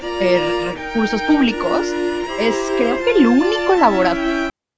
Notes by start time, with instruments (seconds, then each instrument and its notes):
0.00 cello A#3, viola F4, violin D5 A#5
0.74 viola D#4, cello D#4, violin A#4 G5
1.48 cello D4, viola F4, violin A#5
2.26 cello E4, viola G4, violin C5
2.98 viola F4, cello F4, violin A5
3.38 violin D5
3.77 cello C#4, viola E4, violin E5
4.15 violin G5